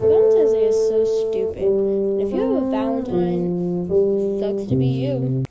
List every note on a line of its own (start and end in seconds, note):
0.00 1.54 A3
1.59 2.31 G3
2.31 3.09 C4
3.10 3.88 F3
3.89 4.67 G3
4.69 5.45 C3